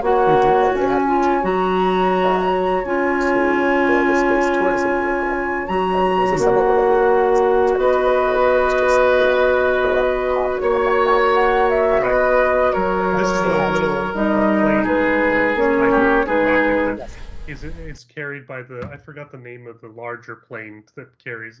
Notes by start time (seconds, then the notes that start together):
0.00 A#3 F#4 C#5 F#5
0.74 C#4 G#5
1.06 F4
1.41 F#3 F#4 A#5
2.83 C#4 F4 G#5
5.67 F#3 F#4 A#5
6.37 A#3 F#5
7.76 B3 B4 D#5
10.59 A#3 C#5
11.33 F#5
11.69 E5
12.01 B3 B4 D#5
12.73 F#3 A#4 C#5
14.14 G3 D#4 D#5
14.83 G#3 G#4 B4
15.54 A#3 C#4 C#5
15.90 G4
16.25 G#3 D#4 G#4 B4